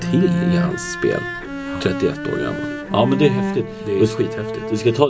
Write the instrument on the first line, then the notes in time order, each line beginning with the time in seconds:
cello
0.00 F3
0.71 F4
1.44 C#4
2.13 D4
2.88 G3
3.56 A3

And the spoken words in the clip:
till i hans spel. 31 år gammal. ja men det är häftigt. Det är skithäftigt. Vi ska ta